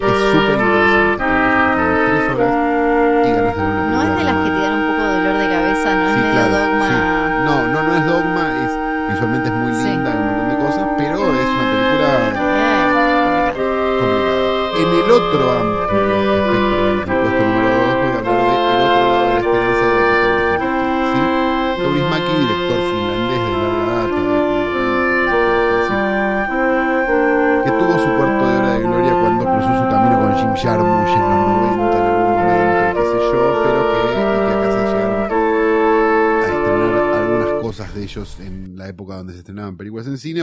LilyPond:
<<
  \new Staff \with { instrumentName = "flute" } { \time 4/4 \tempo 4 = 51 d''4 dis''4 f''4 g''4~ | g''1~ | g''4. gis''4 g''8 f''8 dis''8~ | dis''8 d''2 c''4 f''8~ |
f''8 g''2 a''4.~ | a''4. g''2~ g''8~ | g''8 a''8 g''4 a''4 f''4 | d''4 e''4 cis''4 d''4 | }
  \new Staff \with { instrumentName = "oboe" } { \time 4/4 ais'8 a'8 g'8 a'8 ais'2~ | ais'1~ | ais'4. c''4 d''4 c''8~ | c''4. b'4 g'4 c''8~ |
c''8 d''4 c''2~ c''8~ | c''8 d''2 c''4.~ | c''2.~ c''8 a'8 | ais'2 a'2 | }
  \new Staff \with { instrumentName = "clarinet" } { \time 4/4 g'8 f'8 dis'4 d'4 dis'4~ | dis'1~ | dis'2~ dis'8 d'4 g'8~ | g'8 gis'4 g'8 f'8 e'4 f'8~ |
f'4. e'4 f'4.~ | f'2~ f'8 e'8 d'8 e'8~ | e'8 f'8 c'4 f'2~ | f'4 g'4 e'4 f'4 | }
  \new Staff \with { instrumentName = "bassoon" } { \time 4/4 g4 c'4 ais4 dis'4~ | dis'1~ | dis'8 d'4 c'4 b4 c'8~ | c'8 f4 g4 c4 a8~ |
a8 ais4 c'4 f4 f'8 | e'8 d'8 c'8 ais8 g8 c'8 ais8 a8 | g8 f4 e8 f8 g8 a8 f8 | ais8 a8 g4 a4 d4 | }
>>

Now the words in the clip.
Es súper interesante para aquellos que tengan tres horas y ganas de ver una No película es de las que te dan un poco de dolor de cabeza, ¿no? Es Sí, medio claro, dogma. sí. No, no, no es dogma, es visualmente es muy linda, hay un montón de cosas, pero es una película Eh, complicada. Complicada. En el otro amplio espectro de mi puesto número dos voy a hablar de El otro lado de la esperanza de Aki Kaurismäki, ¿sí? Kaurismäki, director finlandés de larga data, debe tener 20 películas fácil, que tuvo su cuarto de hora de gloria cuando cruzó su camino con Jim Jarmusch en los 90 en algún momento y qué sé yo, pero que, y que acá se llegaron a estrenar algunas cosas de ellos en la época donde se estrenaban películas en cine.